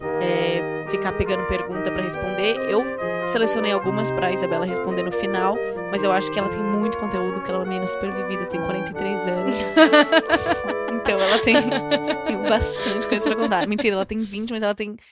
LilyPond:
<<
  \new Staff \with { instrumentName = "trumpet" } { \time 4/4 \tempo 4 = 141 dis''2. d''4 | dis''4 g''4 dis''8 d''8 dis''4 | d''4 c''2 f''8 dis''8 | d''4 dis''8 d''8 c''2 |
cis''2 fis''4 d''4 | g''4 fis''4 e''2 | d''2 cis''4 fis''4~ | fis''2 d''4 cis''4 | }
  \new Staff \with { instrumentName = "horn" } { \time 4/4 g'2 ais'2~ | ais'4 d''4 c''2 | b'4 g'2 f'4~ | f'4 ais'2 a'4 |
ais'4. b'8 cis''4 b'4~ | b'4 a'4 b'4 a'4 | b'2 a'2~ | a'4 b'2 a'4 | }
  \new Staff \with { instrumentName = "trombone" } { \time 4/4 ais2 g'4 f'4 | g'2. gis'8 f'8 | d'8 dis'16 f'16 dis'4. d'8 c'4 | ais2 g'4 f'4~ |
f'4 cis'4 fis'4. g'8 | cis'4 d'2 cis'4 | fis'4 e'2 d'4~ | d'2 e'2 | }
  \new Staff \with { instrumentName = "tuba" } { \time 4/4 dis2 g8 gis8 ais4 | dis4 b4 c'4 f4 | g4 c4 c'8 ais8 a4 | ais8 a8 g8 f8 dis4 f4 |
ais4 fis8 gis8 ais4 b4 | e4 fis4 g4 a4~ | a4 gis4 a4 d4 | d'8 cis'8 b8 a8 gis4 a4 | }
>>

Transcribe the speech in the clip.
é, ficar pegando pergunta para responder. Eu selecionei algumas para Isabela responder no final, mas eu acho que ela tem muito conteúdo, que ela é uma menina super vivida, tem 43 anos. então ela tem, tem bastante coisa para contar. Mentira, ela tem 20, mas ela tem